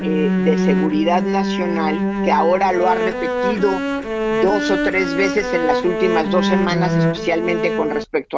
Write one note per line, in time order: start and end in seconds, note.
0.00 0.90 F#3
0.90 2.68 G3
2.68 3.11 A3
3.11 3.56 B3
3.57 4.02 C#4
4.03 4.48 A3
4.48 4.93 D4
4.93 5.37 C#4
5.39 5.83 B3
5.83 6.24 A3
6.24 6.68 G3
6.71 7.16 E3
7.16 8.04 A3